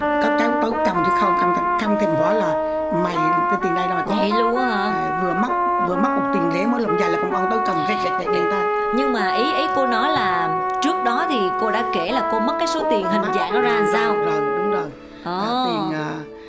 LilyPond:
\new Staff \with { instrumentName = "trombone" } { \time 4/4 \tempo 4 = 129 d'4. dis'8 f'2 | dis'2~ dis'8. f'4 fis'16~ | fis'8. dis'8 f'8 fis'2 f'16~ | f'8. cis'2 gis'4 fis'16~ |
fis'4.~ fis'16 gis'2 fis'16~ | fis'1~ | fis'2 e'4. dis'8 | e'8 fis'8 gis'2. | }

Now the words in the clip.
các cháu tới cầm chứ không không không thèm hỏi là mày cái tiền đây là mày có. Vậy luôn á hả? À, vừa mất vừa mất một tiền lẻ mới lòng dài là công ông tới cầm cái kẹt kẹt lên tay nhưng mà ý ý cô nói là trước đó thì cô đã kể là cô mất cái số tiền hình mất, dạng nó ra làm sao? rồi đúng rồi. À, tiền à,